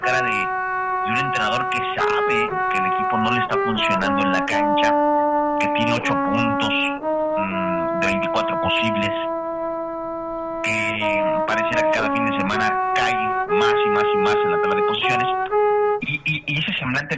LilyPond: \new Staff \with { instrumentName = "trombone" } { \time 4/4 \tempo 4 = 120 fis'1 | gis'4 fis'2 g'8 e'8 | cis'4 d'2. | cis'2 dis'4 e'4~ |
e'1~ | e'2 dis'4 e'8 dis'8 | cis'4 fis'2 gis'4~ | gis'2 fis'4 gis'4 | }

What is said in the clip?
cara de, un entrenador que sabe que el equipo no le está funcionando en la cancha, que tiene ocho puntos mm, de 24 posibles, que pareciera que cada fin de semana cae más y más y más en la tabla de posiciones. Y, y, ese semblante